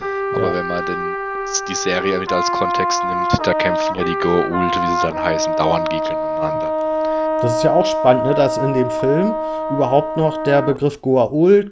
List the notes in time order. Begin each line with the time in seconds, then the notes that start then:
0.01 G4
2.26 F4
3.39 D#4
3.99 G4
4.52 F4
5.09 D#4